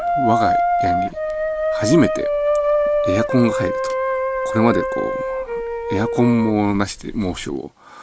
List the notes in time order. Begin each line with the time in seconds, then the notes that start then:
0.00 F5
1.13 D#5
2.19 D5
3.28 C5
5.46 A#4